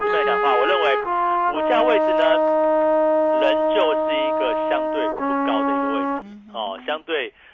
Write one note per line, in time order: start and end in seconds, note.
0.00 1.03 G#4
1.04 1.54 F4
1.54 5.16 D#4
5.18 6.22 C#4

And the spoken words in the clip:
这边来讲的话，我认为股价位置呢。仍旧是一个相对不高的一个位置哦，相对